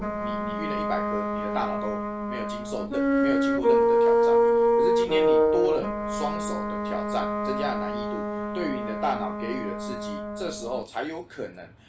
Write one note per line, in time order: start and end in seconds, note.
0.00 2.89 G#3
2.89 3.61 C#4
3.62 5.06 A#3
5.07 5.80 D#3
5.80 10.83 G#3